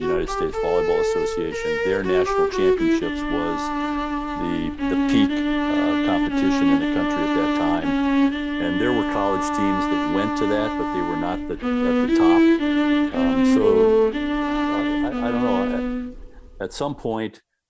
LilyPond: \new Staff \with { instrumentName = "viola" } { \time 4/4 \tempo 4 = 119 fis'8 g'8 a'2 ais'4 | fis'8 g'8 fis'8 e'8 d'2~ | d'4. cis'4 d'4.~ | d'8 cis'4 d'2 cis'8~ |
cis'8 d'2.~ d'8~ | d'2. b4 | e'4 d'4 c'4 a4 | d'2 b2 | }